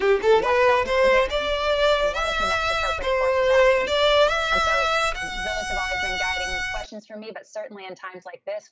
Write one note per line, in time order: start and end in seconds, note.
0.00 0.19 G4
0.21 0.42 A4
0.42 0.85 B4
0.85 1.28 C5
1.30 2.14 D5
2.14 2.99 E5
3.02 3.87 C5
3.87 4.28 D5
4.28 5.14 E5
5.14 6.85 F#5